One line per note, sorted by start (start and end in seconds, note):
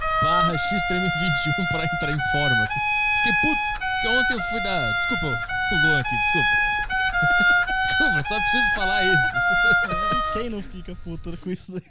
0.00 0.52 D#5
0.52 2.17 F5
2.17 2.69 F#5
2.69 3.79 G#5
3.80 4.35 F#5
4.37 5.47 F5
5.48 6.03 F#5
6.04 6.86 G#5
6.89 7.12 F#5
7.12 7.66 F5
7.66 8.21 F#5
8.24 8.79 G#5
8.79 9.33 F#5
9.33 9.88 F5
9.88 10.43 D#5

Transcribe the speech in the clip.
barra xtreme21 pra entrar em forma. Fiquei puto, porque ontem eu fui dar... Desculpa o Luan aqui, desculpa. Desculpa, só preciso falar isso. Quem não fica puto com isso?